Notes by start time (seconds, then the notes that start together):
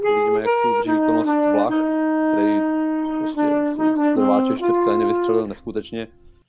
0.00 G#4
0.43 A#4
0.84 D#4
1.25 D4
1.68 D#4
3.34 D4
3.75 D#4
3.96 D4
4.16 C4
4.59 F4